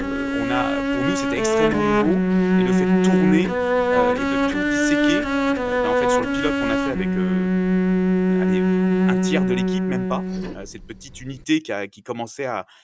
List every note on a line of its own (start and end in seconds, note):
0.00 1.36 C#4
1.36 1.71 A3
1.72 2.05 G#3
2.05 3.44 F#3
3.47 4.16 B3
4.16 4.51 C#4
4.53 5.23 D4
5.23 5.56 C#4
5.56 6.23 B3
6.23 6.93 C#4
6.94 10.43 F#3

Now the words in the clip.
on a, pour nous, c'était extrêmement nouveau. Et le fait de tourner et de tout disséquer, ben, en fait, sur le pilote qu'on a fait avec allez, un tiers de l'équipe, même pas, cette petite unité qui, a, qui commençait à,